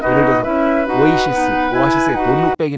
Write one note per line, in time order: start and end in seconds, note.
0.00 0.44 B3
0.00 0.43 D#4
0.00 0.43 F#4
0.00 0.43 D#5
0.43 0.87 C#4
0.43 0.85 E4
0.43 2.55 B4
0.43 0.86 E5
0.85 1.27 D#4
0.85 1.28 F#4
0.85 1.72 F#5
1.27 1.70 B3
1.27 1.71 D#4
1.71 2.14 E4
1.71 2.12 E4
1.71 2.14 G#5
2.12 2.55 D#4
2.12 2.55 F#4
2.12 2.55 F#5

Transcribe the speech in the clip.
예를 들어서 오에이시스, 오아시스의 돈 룩백이